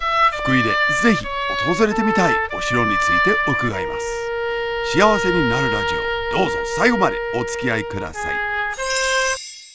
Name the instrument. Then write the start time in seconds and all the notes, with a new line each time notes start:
oboe
0.00 E5
0.31 D5
1.23 C#5
1.89 A4
2.49 D5
3.71 A#4
8.14 G#4
8.77 C5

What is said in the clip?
福井でぜひ訪れてみたいお城について伺います。幸せになるラジオどうぞ最後までお付き合いください。